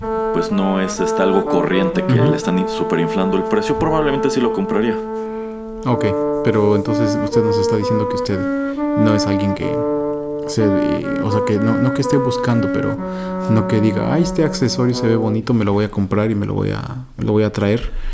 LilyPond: \new Staff \with { instrumentName = "bassoon" } { \time 4/4 \tempo 4 = 125 a4 gis4 a4 d8 e8 | fis8 d8 a2.~ | a1~ | a16 d2 d'4 ais8.~ |
ais16 b4 cis'4 d'4.~ d'16 | d2 d'4 cis'8 b8 | cis'4 b4 cis'4 fis4~ | fis2. b,4 | }